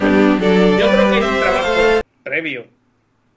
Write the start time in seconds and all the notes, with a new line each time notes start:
0.00 G3 B3 D4 G4
0.37 F#3 D4 A4 D5
0.80 G3 G4 B4
1.20 C4 C5 E5
1.44 B3
1.60 A3 A4 F5